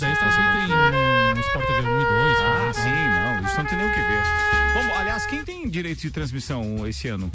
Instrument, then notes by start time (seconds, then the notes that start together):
oboe
0.01 G#4
0.68 A#4
0.91 C5
1.35 C#5
1.59 C5
1.83 A#4
2.74 G#4
3.42 G4
3.63 G#4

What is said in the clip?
Daí eles transmitem um, um Sport TV 1 e 2. por Ah, exemplo, sim, não, isso não tem nem o que ver. Vamos, aliás, quem tem direito de transmissão esse ano?